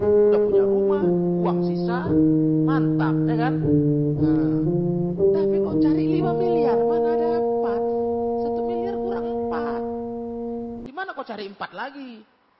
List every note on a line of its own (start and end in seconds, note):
0.00 0.50 G#3
0.50 1.01 G3
1.01 2.04 F3
2.06 3.61 D#3
3.63 4.15 D3
4.17 4.65 D#3
4.65 5.17 F3
5.18 5.69 G3
5.70 6.19 D#3
6.19 10.85 A#3